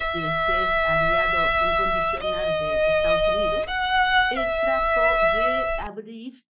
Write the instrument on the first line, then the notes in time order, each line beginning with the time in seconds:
violin
0.00 E5
2.20 D#5
3.67 F#5
4.35 E5